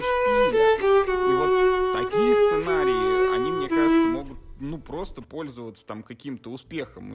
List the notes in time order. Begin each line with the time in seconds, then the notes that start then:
0.00 B4
0.52 A4
0.81 G4
1.06 F#4
2.10 G#4
2.66 F#4
3.69 E4